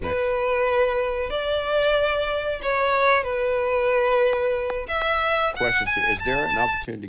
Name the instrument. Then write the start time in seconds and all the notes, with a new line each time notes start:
violin
0.02 B4
1.30 D5
2.62 C#5
3.23 B4
4.87 E5
5.56 F#5
5.85 G#5
6.19 A5